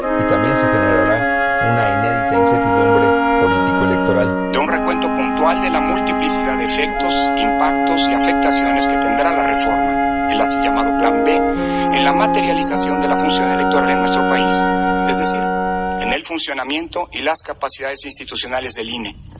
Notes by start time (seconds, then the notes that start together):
0.00 C4 D#4 G#4 D#5
1.16 C#4 F5
2.32 A#3 A#4
3.48 F#3 D#5
4.63 G#3 C4 G#4
6.92 C#3 C#4 F5
10.97 D#3
11.55 F3 G#5
12.69 F#3 A#4 F#5